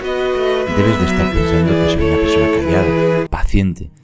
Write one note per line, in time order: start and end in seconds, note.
0.00 0.33 B3
0.00 0.65 F#4
0.00 1.33 B4
0.00 0.66 D#5
0.34 0.67 A3
0.66 0.99 G#3
0.66 1.31 B3
0.66 1.64 E5
0.99 1.31 F#3
1.31 1.97 E3
1.31 3.26 E4
1.31 1.66 A4
1.65 1.98 G#4
1.65 1.98 D5
1.98 2.64 A3
1.98 2.63 A4
1.98 2.59 C#5
2.59 3.26 E3
2.59 3.24 B4
2.65 3.26 G#4